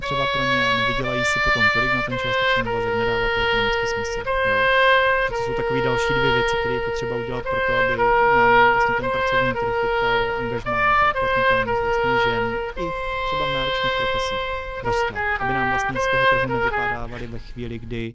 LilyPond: \new Staff \with { instrumentName = "oboe" } { \time 4/4 \tempo 4 = 113 cis''2 d''2 | c''4 ais'2. | c''2 ais'2~ | ais'2 c''4 ais'4~ |
ais'4 c''4 ais'2 | d''4 c''4 ais'2 | c''1 | ais'8 gis'8 g'4 c''4 ais'8 gis'8 | }